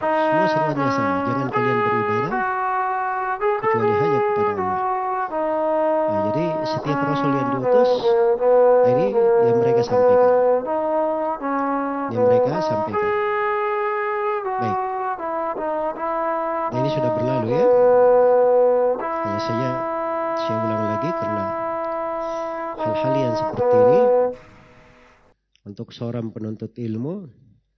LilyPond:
\new Staff \with { instrumentName = "trombone" } { \time 4/4 \tempo 4 = 79 dis'4 cis'4 gis'4 fis'4~ | fis'8 gis'16 a'16 gis'4 fis'4 dis'4~ | dis'4 cis'4 b8 ais8 b4 | ais4 b4 dis'4 cis'4 |
b8 dis'8 gis'2 fis'4 | e'8 dis'8 e'4 dis'4 b4~ | b4 e'2.~ | e'2 dis'4 b4 | }